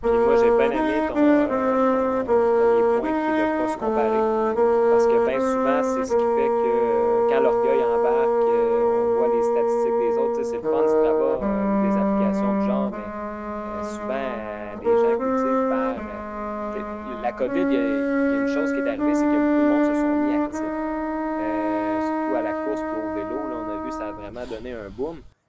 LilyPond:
\new Staff \with { instrumentName = "bassoon" } { \time 4/4 \tempo 4 = 79 ais4 dis'8 d'8 c'4 ais4 | dis'4 a4 ais4 c'4 | ais1~ | ais2 dis4 g4~ |
g4 gis2~ gis8 ais8 | c'4 gis2 cis'4~ | cis'4 d'2 dis'4~ | dis'1 | }